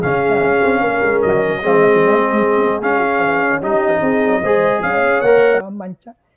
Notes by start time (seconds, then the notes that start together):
0.00 C#3 C#4 G#4 F5
0.41 C#4
0.62 C4
0.80 A#3 A#4
1.02 G#3
1.21 F#3 D#5
1.61 G#3 C4 G#4
2.81 C#4 F5
3.60 D#4 G4 D#5
4.00 C4 G#4
4.42 G#3 G#4 C5
4.82 C#4 C#5 F5
5.21 A#3 A#4 F#5